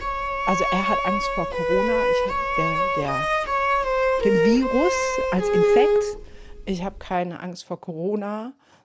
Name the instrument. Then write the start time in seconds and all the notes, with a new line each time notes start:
viola
0.00 C#5
1.51 B4
2.28 C#5
3.07 D#5
3.46 C#5
3.84 C5
4.20 A#4
4.61 C5
5.37 G#4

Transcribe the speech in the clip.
also er hat Angst vor Corona, ich, der, der, dem Virus als Infekt. Ich habe keine Angst vor Corona,